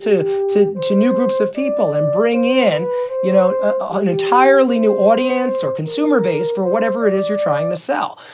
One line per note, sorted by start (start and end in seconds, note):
0.00 0.75 G4
0.75 1.53 C5
1.54 2.32 D5
2.32 2.70 C5
2.70 3.08 B4
3.08 3.86 C5
3.90 4.65 G4
4.65 5.82 C5
5.83 6.61 A#4
6.61 6.99 C5
6.99 7.77 D5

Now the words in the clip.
to, to, to new groups of people and bring in you know, a, an entirely new audience or consumer base for whatever it is you're trying to sell.